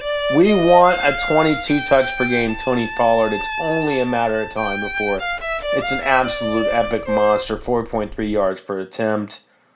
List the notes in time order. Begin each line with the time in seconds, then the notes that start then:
0.00 D5
0.45 D#5
0.83 F5
1.68 G5
2.48 A5
4.56 G5
5.19 F5
5.40 E5
5.62 D5
5.81 F5
6.02 E5
6.24 D5
7.05 C5